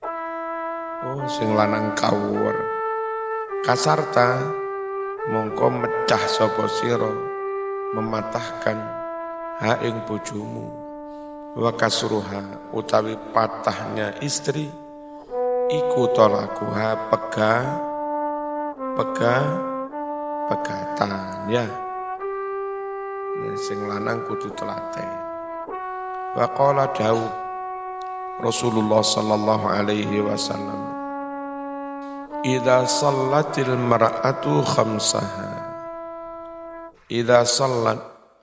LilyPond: \new Staff \with { instrumentName = "trombone" } { \time 4/4 \tempo 4 = 52 e'4 d'4 a'4 g'4~ | g'8 a'16 g'16 a'4 g'4 e'4~ | e'4 d'2.~ | d'4~ d'16 b4 e'4 d'8.~ |
d'16 c'4 d'4 e'8 fis'8 g'8.~ | g'4~ g'16 e'4 fis'4.~ fis'16~ | fis'2 cis'2 | d'4 e'2. | }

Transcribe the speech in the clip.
Oh sing lanang kawur. Kasarta mongko mecah sapa sira mematahkan ha ing bojomu wa kasruha utawi patahnya istri iku talakuha pega pega pegatan ya nah, sing lanang kudu telaten wa qala dawu Rasulullah sallallahu alaihi wasallam Ida sallatil mar'atu khamsaha. Ida sallat